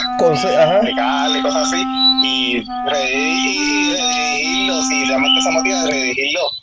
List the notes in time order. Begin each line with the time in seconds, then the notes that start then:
0.00 B3
0.87 C4
2.64 B3
3.10 C4
3.53 D4
3.96 B3
4.40 C4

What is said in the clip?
Conse- explicarle cosas así y, redi- y, y redirigirlo, si realmente se motiva, redirigirlo